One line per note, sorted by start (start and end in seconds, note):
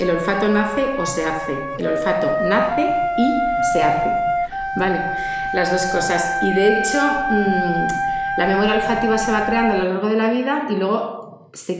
0.00 1.79 C#5
1.80 2.68 D#5
2.68 4.47 F5
4.49 9.84 G5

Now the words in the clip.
¿el olfato nace o se hace? El olfato nace y se hace. ¿Vale? Las dos cosas. Y de hecho, mm, la memoria olfativa se va creando a lo largo de la vida y luego se